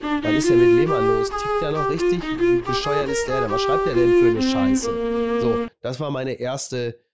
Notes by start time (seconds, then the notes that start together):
0.02 D4
0.22 D#4
0.43 F4
0.86 G4
1.30 G#4
1.75 G4
1.98 F4
2.22 D#4
2.39 F4
2.65 G4
2.83 G#4
3.07 A#4
3.29 G#4
3.49 G4
3.93 F4
4.35 C4
4.83 A#3